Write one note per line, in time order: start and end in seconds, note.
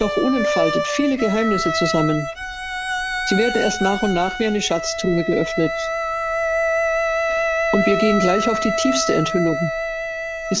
0.00 1.14 D5
1.18 2.35 E5
2.35 4.69 F#5
4.69 10.57 E5